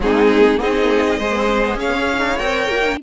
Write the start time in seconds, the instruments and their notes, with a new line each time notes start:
0.00 cello G#3, viola C4, violin D#4 G#4
0.60 cello C4, viola D#4, violin G#4 D#5
1.18 cello G#3, viola G#4, violin C5
1.75 cello C#4, violin C#5 F5
2.38 cello C4, viola A#4, violin G5
2.67 cello A#3